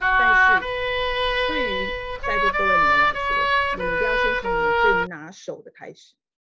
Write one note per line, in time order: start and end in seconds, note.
0.01 0.61 F#4
0.61 2.18 B4
2.22 2.53 C#5
2.53 3.13 D5
3.13 3.77 C#5
3.78 4.42 B4
4.43 5.06 A#4